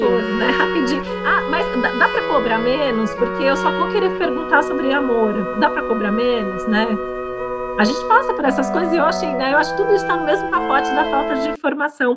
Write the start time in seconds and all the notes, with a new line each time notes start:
0.00 F#3 F#4 A#4 C#5
1.05 G#4 B4
2.11 E3 C#5
3.16 F#3 F#4 A#4
4.19 B2 B4 D#5
7.36 B3
8.42 G3 B3 E5
8.95 F#3
9.45 E3 E4 G5
10.52 A3 C5 F#5
11.03 E5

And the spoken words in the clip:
Coisas, né? Rapidinho. Ah, mas dá, dá para cobrar menos? Porque eu só vou querer perguntar sobre amor. Dá para cobrar menos, né? A gente passa por essas coisas e eu acho, né, eu acho que tudo isso está no mesmo pacote da falta de informação.